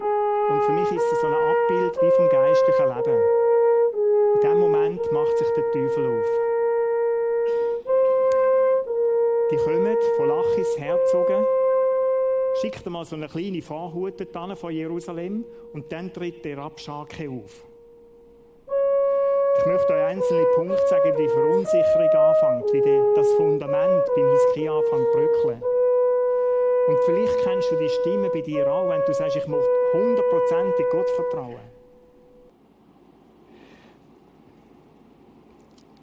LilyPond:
\new Staff \with { instrumentName = "horn" } { \time 4/4 \tempo 4 = 61 gis'4 ais'4 c''4 ais'4 | gis'4 ais'2. | c''4 ais'2 c''4~ | c''4 ais'2.~ |
ais'2. cis''4~ | cis''8 b'8 cis''8 ais'8 dis''4 gis'4 | cis''8 b'8 ais'4 b'2~ | b'4 cis''4 b'2 | }